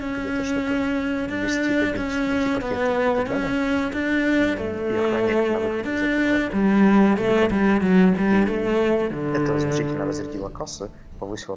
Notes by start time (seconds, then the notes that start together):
0.00 C#4
1.29 D4
1.96 C#4
2.61 B3
3.26 C#4
3.92 D4
4.57 A3
5.84 D4
6.52 G3
7.17 A3
7.51 G3
7.81 F#3
8.17 G3
8.47 A3
9.10 D3